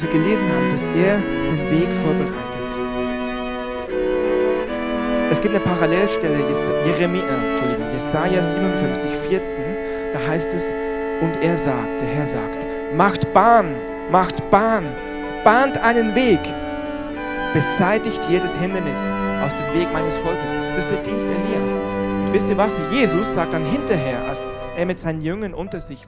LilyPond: <<
  \new Staff \with { instrumentName = "violin" } { \time 4/4 \tempo 4 = 77 b'4 cis''2 dis''4~ | dis''4 b'4 d''4 cis''4 | d''4 e''4 fis''2 | e''1~ |
e''2. fis''4~ | fis''2 g''4 fis''4 | e''2 fis''4 b'4~ | b'4 e''4 dis''2 | }
  \new Staff \with { instrumentName = "violin" } { \time 4/4 dis'4 gis'8 e'8 fis'2~ | fis'4 dis'4 e'2 | fis'4 a'2.~ | a'1~ |
a'1~ | a'2 b'4 fis'4 | b'4 a'2 g'4~ | g'1 | }
  \new Staff \with { instrumentName = "viola" } { \time 4/4 b2 ais4 b4~ | b4 fis4 b4 a4~ | a4 cis'4 d'2 | cis'1~ |
cis'2. d'4~ | d'1~ | d'4 cis'4 d'2~ | d'4 c'2. | }
  \new Staff \with { instrumentName = "cello" } { \time 4/4 gis8 fis8 e8 cis8 fis4 b,4 | b4 a4 gis4 a4 | d4 a4 d8 e8 fis8 d8 | a1~ |
a2. d'4~ | d'4 cis'4 b4 a4 | g4 a4 d4 g4 | g,4 c2. | }
>>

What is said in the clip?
wir gelesen haben, dass er den Weg vorbereitet. Es gibt eine Parallelstelle, Jeremia, Entschuldigung, Jesaja 57, 14, da heißt es, und er sagt, der Herr sagt, macht Bahn, macht Bahn, bahnt einen Weg, beseitigt jedes Hindernis aus dem Weg meines Volkes. Das ist der Dienst Elias. Und wisst ihr was? Jesus sagt dann hinterher, als er mit seinen Jüngern unter sich